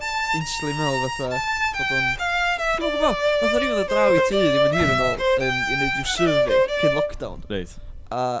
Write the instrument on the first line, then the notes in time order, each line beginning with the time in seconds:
violin
0.00 A5
0.40 A#5
1.31 A5
1.73 G5
2.19 F5
2.58 E5
2.80 D5
3.88 C5
4.31 D5
4.72 E5
5.18 C5
5.39 G5
6.05 F#5
6.16 E5
6.26 D5
6.48 C5
6.68 D5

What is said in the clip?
instantly meddwl fatha bod o'n... Dwi'n gwybod, nath na rhywun o draw i tu ddim yn hir yn ôl um, i wneud rhyw survey cyn lockdown. Reit. A